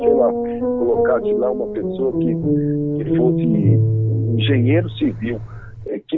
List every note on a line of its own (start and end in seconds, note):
0.00 0.60 A#3
0.60 0.90 B3
0.94 1.20 A#3
1.20 1.81 G#3
1.81 2.11 F#3
2.12 2.42 E3
2.42 3.03 D3
3.06 3.63 E3
3.63 4.84 A2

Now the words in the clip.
sei lá, colocasse lá uma pessoa que, que fosse engenheiro civil que